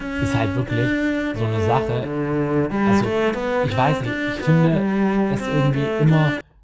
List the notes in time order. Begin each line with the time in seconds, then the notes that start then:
0.00 C#4
0.68 D4
1.35 A3
2.03 D3
2.70 G3
3.03 A3
3.34 B3
3.70 C4
4.04 D4
4.40 B3
4.71 G3
5.39 C4
5.74 A3
6.09 D4